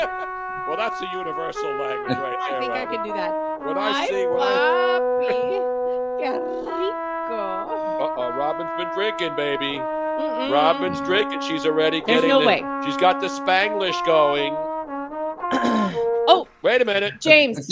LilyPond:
\new Staff \with { instrumentName = "trombone" } { \time 4/4 \tempo 4 = 117 fis'2. gis'4 | fis'4. e'8 dis'4 cis'4 | b1~ | b4 e'2 dis'4 |
e'2. dis'4~ | dis'8 cis'2. c'8~ | c'8 cis'2 dis'8 f'4 | dis'4 cis'8 dis'8 f'4 ais4 | }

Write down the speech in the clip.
Well, that's a universal language right I there, think I Robin. can do that. When I Ay, see, when I, papi, qué rico. uh, uh, Robin's been drinking, baby. Mm-mm. Robin's drinking. She's already There's getting. no the- way. She's got the Spanglish going. oh, wait a minute, James.